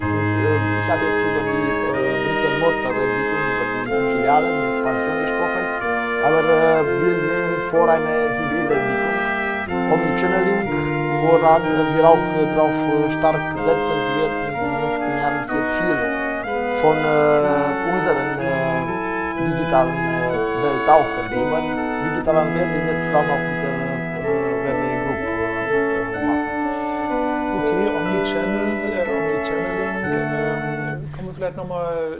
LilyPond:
<<
  \new Staff \with { instrumentName = "trumpet" } { \time 4/4 \tempo 4 = 62 c''4. cis''8 dis''4 c''4 | f''4 dis''4 d''4 c''4 | d''4 e''4 f''2 | g''2 f''2 |
dis''4 f''4 fis''4 gis''4~ | gis''4 fis''2 e''4~ | e''2. fis''4~ | fis''4 e''2 fis''4 | }
  \new Staff \with { instrumentName = "oboe" } { \time 4/4 gis'2 ais'4 gis'4 | f'1~ | f'4 g'4 a'4 ais'4~ | ais'4. g'8 c''4 ais'8 gis'8 |
fis'4 b'4 a'4 gis'8 a'8 | b'8 gis'8 cis''4 b'8 a'8 gis'4~ | gis'4 a'2. | b'2 a'2 | }
  \new Staff \with { instrumentName = "saxophone" } { \time 4/4 dis'1 | c'2 ais4 f4 | ais2 c'4 f'4 | dis'2. d'4 |
dis'8 cis'8 b4 cis'8 dis'8 e'4~ | e'2 dis'4 b4~ | b4 cis'8 d'8 e'8 cis'8 d'4~ | d'2 cis'4 a4 | }
  \new Staff \with { instrumentName = "tuba" } { \time 4/4 gis,4 gis4 g4 gis4 | a2 ais4 a4 | ais4 g4 f4 d4 | dis8 f8 dis4 gis4 ais4 |
b8 ais8 gis4 fis4 e8 fis8 | e4 a4 b4 e4~ | e4 a8 b8 cis'8 a8 d'8 cis'8 | b8 a8 g4 a4 d4 | }
>>